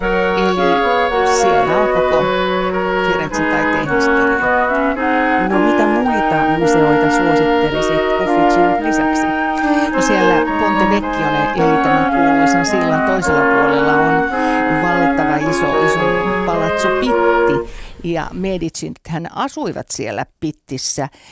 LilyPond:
<<
  \new Staff \with { instrumentName = "flute" } { \time 4/4 \tempo 4 = 109 fis''4 f''4 fis''8 f''8 dis''4 | cis''2 b'4 cis''4 | dis''8 e''8 fis''4 gis''4 g''4 | f''2 dis''4 f''4 |
g''2 gis''4 ais''4 | gis''4 fis''4 f''4 dis''4 | cis''4 fis''2 f''8 fis''8 | gis''2 dis''4 cis''4 | }
  \new Staff \with { instrumentName = "oboe" } { \time 4/4 cis''2.~ cis''8 b'8~ | b'4 ais'4 gis'4 fis'4~ | fis'4 gis'4 ais'2~ | ais'1~ |
ais'2 c''4 cis''4 | c''4 cis''4 gis'4. fis'8 | f'4 fis'4 gis'2 | cis''2 c''4 ais'4 | }
  \new Staff \with { instrumentName = "clarinet" } { \time 4/4 ais'4 gis'4 fis'2~ | fis'2 dis'4 cis'4 | b8 cis'8 dis'4 f'4 dis'4 | d'2 fis'4 f'4 |
dis'1~ | dis'4 cis'2 c'4 | cis'2 dis'4 cis'8 dis'8 | f'8 fis'8 gis'4. fis'8 f'4 | }
  \new Staff \with { instrumentName = "bassoon" } { \time 4/4 fis4 cis'8 b8 ais4 b4 | fis2 gis4 ais4 | b4 c'4 d'4 dis'4 | ais2 dis'4 d'4 |
dis'4. d'8 c'8 ais8 gis8 g8 | gis4 ais8 c'8 cis'4 gis4 | ais2 c'4 cis'4 | cis8 dis8 f8 fis8 gis4 ais4 | }
>>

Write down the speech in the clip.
eli siellä on koko Firenzen taiteen historia. No mitä muita museoita suosittelisit Ufficin lisäksi? No siellä Ponte Vecchione, eli tämän kuuluisan sillan toisella puolella on valtava iso, iso palazzo Pitti ja Medicit hän asuivat siellä Pittissä